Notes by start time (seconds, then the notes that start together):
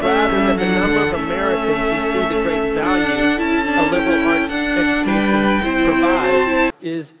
0.00 A3 C#4 A4 E5
0.31 G3
0.55 F#3 D4 F#5
0.85 D3
1.13 A3 C#4 E5
2.82 D4 F#5
3.37 C#4 E4 A5
3.64 D4
3.92 E4 G5
4.48 D4 F#5
5.05 G3 B4 G5
5.63 C4 E4 C5
6.18 F#4 A5
6.46 E4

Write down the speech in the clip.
rather that the number of Americans who see the great value a liberal arts education provides is